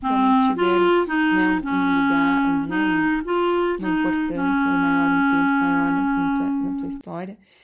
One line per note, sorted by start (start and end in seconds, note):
0.02 0.56 C4
0.56 1.06 F4
1.06 1.60 D#4
1.62 2.68 C#4
2.68 3.22 D#4
3.25 3.79 F4
3.80 4.33 D#4
4.33 7.01 C#4